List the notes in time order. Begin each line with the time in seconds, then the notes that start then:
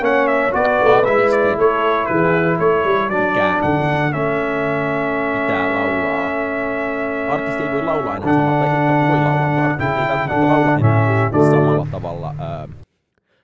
0.00 A#3 C#4 C#5 F#5
0.26 E5
0.51 B3 F#4 B4 D5
0.82 A3
1.04 G#3 E4 E5
1.31 D5
1.57 A3 A4 C#5
2.06 E3 G#4 B4
2.59 A3 A4 C#5
2.84 G3
3.09 F#3 D4 D5
3.62 D3 F#5
4.12 A3 C#4 E5
8.23 D3 D4 F#5
9.78 C#3 E4 G5
10.27 D3 D4 F#5
10.79 A2 C#4 E5
11.05 G4
11.31 D3 A3 F#4 D5